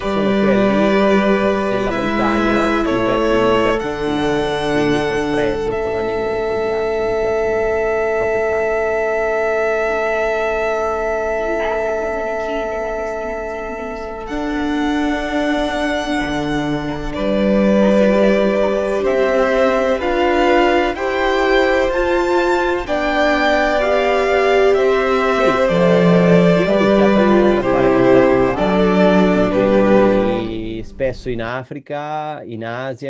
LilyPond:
<<
  \new Staff \with { instrumentName = "violin" } { \time 4/4 \tempo 4 = 63 d''2 e''4 cis''4 | fis''2 e''2~ | e''1~ | e''2. fis''4~ |
fis''2 d''2 | e''4 f''4 g''4 a''4 | g''4 f''4 e''4 d''4~ | d''4 c''4 d''4 b'4 | }
  \new Staff \with { instrumentName = "violin" } { \time 4/4 b'2. a'4~ | a'1~ | a'1~ | a'1~ |
a'2 b'2 | c''4 b'4 c''2 | d''2 c''2 | b'4 g'4 a'4 g'4 | }
  \new Staff \with { instrumentName = "viola" } { \time 4/4 g'2 e'2 | d'2 cis'2~ | cis'1~ | cis'2. d'4~ |
d'2. g'4~ | g'4 f'4 g'4 f'4 | d'4 g'2 a'4 | g'8 f'8 e'4 d'2 | }
  \new Staff \with { instrumentName = "cello" } { \time 4/4 g2 gis4 a4 | d2 a2~ | a1~ | a2. d'4~ |
d'4 d4 g2 | c'4 d'4 e'4 f'4 | b2 c'4 f4 | g4 c4 fis4 g4 | }
>>